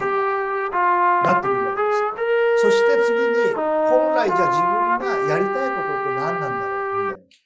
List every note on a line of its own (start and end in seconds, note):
0.00 0.71 G4
0.72 1.43 F4
1.43 1.77 G4
1.77 2.12 G#4
2.17 3.56 A#4
3.56 4.27 D#4
4.28 5.00 F4
5.01 7.15 G4